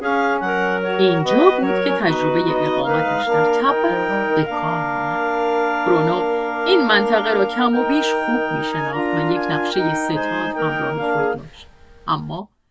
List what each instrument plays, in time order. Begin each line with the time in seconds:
0.00 bassoon C#4, saxophone C#4, clarinet G#4 F5
0.40 bassoon F#3, clarinet A#4 F#5
0.82 saxophone F#4, clarinet C#5
1.22 bassoon B3, clarinet B4 D#5
1.60 bassoon F#3, clarinet A#4 C#5
1.81 saxophone C#4
2.03 bassoon B2, saxophone D#4, clarinet F#4 B4
2.45 bassoon B3, clarinet D#5
2.83 bassoon A#3, clarinet B4 F5
3.04 bassoon G#3
3.24 bassoon A#3, saxophone D4, clarinet A#4
3.62 bassoon D#3, saxophone D#4, clarinet G5
3.89 bassoon F3
4.08 bassoon G3
4.27 bassoon D#3
4.44 bassoon A#3, saxophone D4, clarinet F5
7.71 bassoon D#3, saxophone D#4, clarinet G5
8.54 bassoon D#4
8.72 clarinet G#5
8.92 bassoon D4, saxophone F4, clarinet A#5
9.34 clarinet G#5
9.72 saxophone D#4, bassoon D#4, clarinet G5
10.12 bassoon G#3, clarinet C5 G#5
10.53 bassoon A#3, clarinet A#4 G5
10.97 saxophone D4, clarinet F5
11.14 clarinet G#4